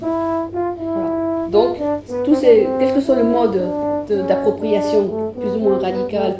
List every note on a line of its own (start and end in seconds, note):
0.01 0.52 E4
0.52 0.77 F4
0.77 1.51 E4
1.51 1.77 F4
1.78 2.03 D4
2.08 2.29 B3
2.29 2.42 C4
2.42 2.54 D4
2.54 3.03 C4
3.03 3.54 E4
3.57 4.08 D4
4.08 4.57 C#4
4.57 5.07 D4
5.07 5.33 A3
5.35 5.59 B3
5.59 5.85 C4
5.85 6.10 B3
6.10 6.32 A3